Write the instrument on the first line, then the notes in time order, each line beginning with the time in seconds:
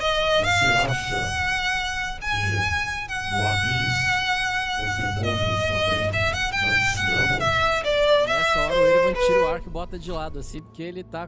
violin
0.00 D#5
0.43 F5
0.88 F#5
2.21 G#5
3.08 F#5
5.23 D#5
6.12 E5
6.33 F#5
6.52 G5
6.96 F#5
7.40 E5
7.84 D5
8.27 E5
8.69 C5
9.15 B4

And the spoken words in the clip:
Você acha que no Abis os demônios também não se amam? Nessa hora o Erevan tira o arco e bota de lado, assim, porque ele tá